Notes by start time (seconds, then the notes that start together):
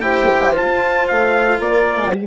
0.00 E4 G4 C5 G5
0.53 F4 A5
1.07 A3 F5
1.59 A#3 A#4 D5